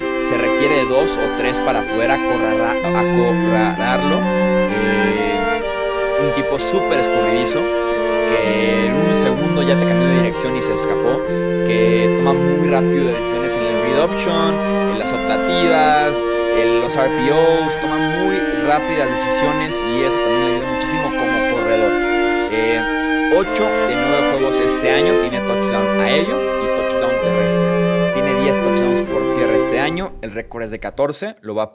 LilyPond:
<<
  \new Staff \with { instrumentName = "violin" } { \time 4/4 \tempo 4 = 64 c''4 g''2 a''4~ | a''4 g''8 f''8 d''4 f''4 | d''4 dis''4 d''4 c''4~ | c''2 d''4 dis''4 |
f''4 d''4 g''2 | a''4 ais''4 a''8 g''8 f''4 | g''4 f''4 dis''4 d''4 | dis''4 d''2 c''4 | }
  \new Staff \with { instrumentName = "violin" } { \time 4/4 g'2 c''2 | d''8 c''8 ais'2 c''4 | ais'4. a'8 ais'2 | a'2 ais'2 |
c''4 ais'2. | c''4 d''4 c''4. ais'8~ | ais'4 c''8 d''8 g'8 a'8 b'4 | c''2 b'4 g'4 | }
  \new Staff \with { instrumentName = "viola" } { \time 4/4 e'4 d'4 e'4 f'8 e'8 | d'2 g'4 f'4~ | f'4 dis'4 f'4 g'4 | f'2. g'4 |
c'4 f'4 dis'2~ | dis'4 f'4 dis'4 f'4 | dis'4. d'8 dis'8 f'8 g'4~ | g'4 gis'4 g'8 f'8 e'4 | }
  \new Staff \with { instrumentName = "cello" } { \time 4/4 c'4 b4 c'4 f4 | fis4 g8 a8 ais4 a4 | ais8 a8 g4 f4 dis4 | f2 ais8 a8 g4 |
a4 ais4 dis4 dis'8 d'8 | c'4 ais4 c'4 d'4 | dis'4 a8 b8 c'4 g4 | c'4 f4 g4 c4 | }
>>